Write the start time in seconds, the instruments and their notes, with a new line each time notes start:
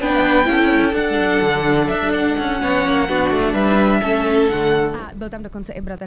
0.00 cello B3, viola D4, violin B4 G5
0.44 cello C#4, viola E4
0.50 violin A4
0.93 cello D4, viola D4, violin F#5
1.41 cello D3
1.88 cello D4, violin E5
2.13 violin F#5
2.38 cello C#4
2.59 cello B3, viola C#4, violin C#5
2.85 cello A#3
3.08 cello B3, viola D4, violin F#4
3.31 cello A3
3.53 cello G3, violin B4 E5
4.01 cello A3, viola C#4, violin A4
4.47 cello D3, viola A3, violin F#5